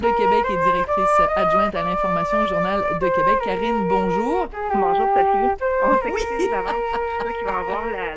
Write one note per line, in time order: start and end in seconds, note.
0.02 0.43 A#4
0.43 0.86 C5
0.87 1.27 D5
1.27 1.70 D#5
1.74 3.00 D5
3.00 3.39 C5
3.39 4.46 A#4
4.52 4.70 G#4
4.70 5.55 G4
5.60 6.01 C5
6.01 8.15 A#4